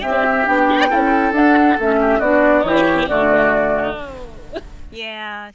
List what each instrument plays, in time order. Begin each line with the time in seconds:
0.00 clarinet C4, bassoon C4, oboe G4, flute E5
0.45 bassoon B3, clarinet D4, flute G5
0.89 bassoon C#4, clarinet E4, oboe A4
1.31 bassoon D4, clarinet D4, flute F#5
1.78 bassoon A3, clarinet C#4, flute E5
2.00 oboe G4
2.19 bassoon B3, clarinet D4, oboe F#4, flute D5
2.62 bassoon E3, clarinet E4, oboe G4, flute C#5
3.07 bassoon D3, clarinet A3, oboe F#4, flute D5